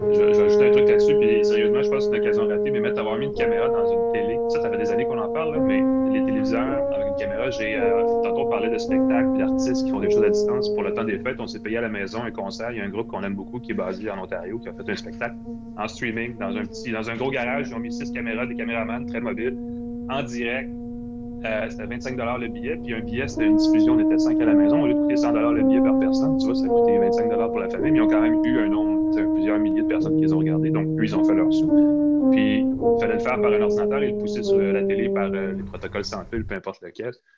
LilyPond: \new Staff \with { instrumentName = "tuba" } { \time 4/4 \tempo 4 = 54 gis2. ais4~ | ais4 c'4 cis'4 ais4 | c'4 gis4 ais2~ | ais1~ |
ais1~ | ais4 dis'4 d'4 c'4 | ais4 dis'2 dis4 | dis'8 d'8 c'8 ais8 gis4 g4 | }